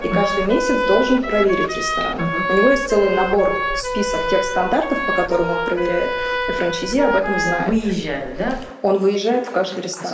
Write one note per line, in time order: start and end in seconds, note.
0.00 0.48 C#5
0.48 1.20 B4
1.22 1.46 E5
1.48 1.68 C#5
1.68 2.16 D#5
2.17 2.89 C#5
2.89 3.37 C5
3.37 3.83 C#5
3.83 4.79 B4
4.81 5.29 C#5
5.30 5.76 A#4
5.76 6.96 B4
6.97 7.21 A#4
7.22 7.70 G#4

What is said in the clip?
и каждый месяц должен проверить ресторан. Uh-huh. У него есть целый набор, список тех стандартов, по которым он проверяет. И франчайзи об этом знает. Выезжает, да? Он выезжает в каждый ресторан.